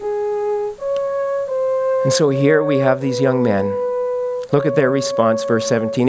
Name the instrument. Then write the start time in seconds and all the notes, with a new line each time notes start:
horn
0.00 G#4
0.78 C#5
1.47 C5
2.24 C#5
3.00 B4
4.49 C#5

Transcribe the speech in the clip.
And so here we have these young men. Look at their response, verse 17.